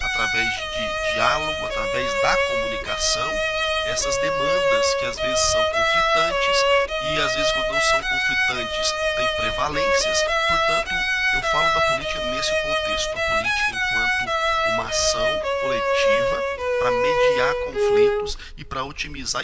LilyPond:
\new Staff \with { instrumentName = "violin" } { \time 4/4 \tempo 4 = 105 fis''4 dis''2 cis''4~ | cis''4 dis''2 cis''4~ | cis''4 dis''4 e''4 cis''4 | dis''4. e''8 fis''4 dis''4~ |
dis''4 cis''8 dis''8 e''4 fis''4 | e''4 dis''2 e''8 gis''8 | fis''4 e''4 dis''4 cis''4~ | cis''4 b'2 gis'4 | }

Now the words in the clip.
através de diálogo, através da comunicação, essas demandas que às vezes são conflitantes e às vezes quando não são conflitantes têm prevalências, portanto, eu falo da política nesse contexto, a política enquanto uma ação coletiva para mediar conflitos e para otimizar